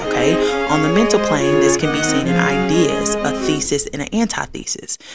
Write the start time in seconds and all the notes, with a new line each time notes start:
0.00 C4 D#4 G#4 D#5
0.46 C#4 F5
0.69 G#4 C#5
0.93 G#3 D#5
1.17 C5
1.37 C#3 F4 G#4 C#5
1.79 D#3 A#3 D#5 F#5
2.05 C4
2.23 F3 C#4 G#4 F5
2.49 F#3
2.72 G#3 D#5
3.19 C4
3.39 F#4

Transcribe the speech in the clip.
Okay, on the mental plane, this can can be seen in ideas, a thesis and an antithesis,